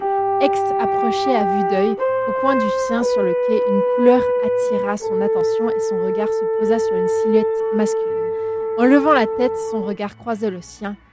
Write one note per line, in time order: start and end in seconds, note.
0.00 1.98 G4
1.98 2.98 C5
3.00 5.00 B4
5.00 9.99 A4